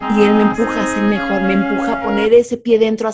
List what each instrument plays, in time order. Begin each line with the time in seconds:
0.00 bassoon G#3, clarinet C4, oboe D#4, flute G#4
0.54 bassoon C4, clarinet D#4, oboe G#4, flute D#5
1.12 bassoon C#4, clarinet C#4, flute F5
2.00 oboe A#4